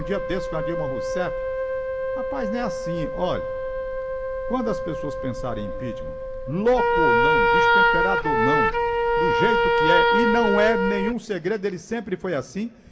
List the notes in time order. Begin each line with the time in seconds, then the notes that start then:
0.00 C5
6.76 A#4
8.23 A4
8.72 A#4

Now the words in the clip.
um dia desse com a Dilma Rousseff. Rapaz, não é assim. Olha, quando as pessoas pensarem em impeachment, louco ou não, destemperado ou não, do jeito que é, e não é nenhum segredo, ele sempre foi assim.